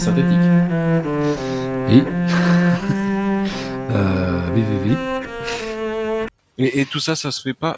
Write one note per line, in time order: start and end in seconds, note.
0.00 0.69 F3
0.69 1.03 E3
1.03 1.35 D3
1.35 2.05 C3
2.09 2.79 F3
2.79 3.49 G3
3.50 4.88 C3
4.88 5.23 C4
5.24 5.58 A#3
5.58 6.28 A3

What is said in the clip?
synthétique. Oui. Euh, oui, oui, oui. Et, et tout ça, ça se fait pas.